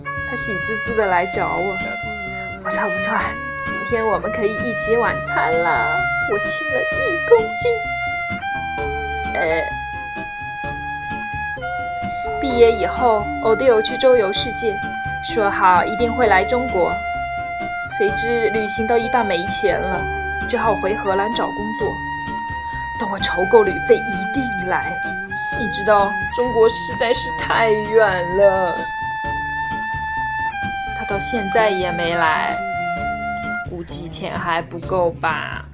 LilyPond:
\new Staff \with { instrumentName = "trumpet" } { \time 4/4 \tempo 4 = 57 cis''4 f''4. dis''8 cis''4 | dis''4 f''4 dis''4 f''4 | g''4 gis''2 f''4~ | f''4 g''2 f''4~ |
f''4 g''2~ g''8 gis''8 | ais''2 g''2 | gis''4 ais''2 a''4~ | a''4 g''4. f''4. | }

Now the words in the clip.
他喜滋滋的来找我，不错不错，今天我们可以一起晚餐了。我轻了一公斤。呃，毕业以后，欧迪欧去周游世界，说好一定会来中国。谁知旅行到一半没钱了，只好回荷兰找工作。等我筹够旅费，一定来。你知道中国实在是太远了。他到现在也没来，估计钱还不够吧。